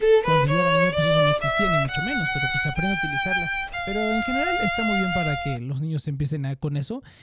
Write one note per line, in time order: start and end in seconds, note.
0.00 0.23 A4
0.23 0.47 B4
0.47 0.92 C#5
0.92 1.39 D5
1.41 1.87 E5
1.88 2.75 F#5
2.75 3.68 G5
3.72 5.57 F5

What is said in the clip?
Cuando yo era niño, pues eso no existía, ni mucho menos, pero pues se aprende a utilizarla. Pero en general está muy bien para que los niños empiecen a, con eso.